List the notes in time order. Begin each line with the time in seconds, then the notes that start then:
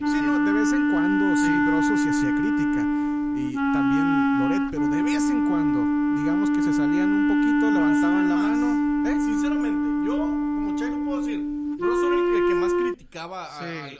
0.01 D4
3.52 C#4
4.72 D4
11.79 F4